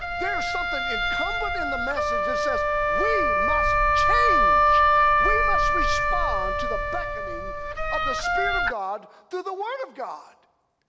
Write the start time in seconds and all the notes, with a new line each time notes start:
0.00 F5
1.95 D5
7.75 D#5
8.22 F5